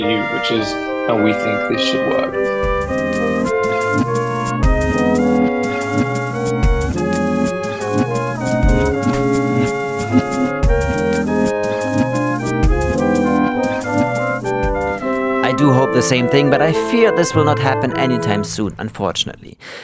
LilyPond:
<<
  \new Staff \with { instrumentName = "trumpet" } { \time 4/4 \tempo 4 = 104 f''4 g''4 f''4 dis''4 | d''4 dis''4 f''4 cis''4 | dis''4 f''2 fis''4 | gis''2~ gis''8 fis''4 f''8~ |
f''2~ f''8 g''4 gis''8~ | gis''4. g''8 gis''8 g''4. | f''4 g''8 f''8 e''4 d''4 | e''8 d''8 c''2 b'4 | }
  \new Staff \with { instrumentName = "horn" } { \time 4/4 d''4. c''8 d''4 c''4 | b'4 c''2 ais'4 | gis'2. ais'4 | cis''4. c''8 cis''8 dis''8 c''8 gis'8~ |
gis'4. cis''2 c''8~ | c''4. ais'8 c''4 b'8 c''8 | d''4 b'4 g'4 a'4 | e'2 a'4 gis'4 | }
  \new Staff \with { instrumentName = "trombone" } { \time 4/4 ais'4 g'2.~ | g'2 f'2 | dis'4 cis'2. | gis'4. fis'8 f'8 dis'4 cis'8~ |
cis'4. gis'4 ais'4 dis'8~ | dis'4 f'8 g'8 gis'8 g'8 f'8 dis'8 | d'8 c'8 d'4 c'2 | b4 a8 b8 c'8 d'8 e'4 | }
  \new Staff \with { instrumentName = "tuba" } { \time 4/4 ais4 dis'4 b4 c'4 | g4 c'8 ais8 a4 ais4 | c'4 cis'2 ais4 | f4 fis8 gis8 ais8 c'8 gis8 cis'8~ |
cis'8 cis4 cis'8 c'8 ais4 gis8~ | gis8 c'8 d'8 dis'8 f'8 dis'8 d'8 c'8 | b4 g4 c'4 fis8 e8 | fis8 gis8 a4 a,4 e4 | }
>>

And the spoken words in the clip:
you, which is how we think this should work. I do hope the same thing, but I fear this will not happen anytime soon, unfortunately.